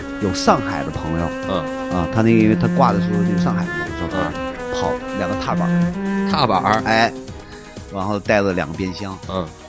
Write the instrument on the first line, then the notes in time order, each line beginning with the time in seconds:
cello
0.00 C#4
0.90 C4
2.29 F3
3.65 F4
3.88 E4
4.10 D4
4.31 C4
4.55 B3
5.00 C4
5.49 F3
5.93 G3
6.39 C3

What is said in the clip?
有上海的朋友，嗯。啊，他那个因为他挂的是那个上海的摩托车牌，跑两个踏板，踏板，哎，然后带着两个变箱，嗯，